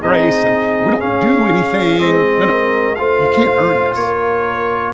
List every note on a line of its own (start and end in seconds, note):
0.00 1.02 C4
0.00 0.99 D#4
0.00 2.46 G#4
0.00 1.00 D#5
0.99 1.98 C#4
0.99 2.00 C#4
0.99 1.98 F5
1.98 2.98 G#3
1.98 2.96 C4
1.98 2.95 D#5
2.50 2.98 A#4
2.95 3.95 A3
2.95 4.92 F4
2.95 3.96 C5
2.95 3.93 F5
3.95 4.92 A#3
3.95 4.92 A#4
3.95 4.92 C#5